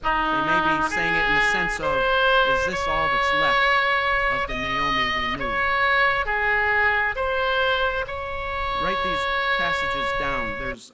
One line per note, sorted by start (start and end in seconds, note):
0.03 0.90 D#4
0.90 1.79 G#4
1.82 2.71 C5
2.71 4.48 C#5
4.48 5.37 D#5
5.39 6.25 C#5
6.25 7.15 G#4
7.15 8.05 C5
8.07 10.75 C#5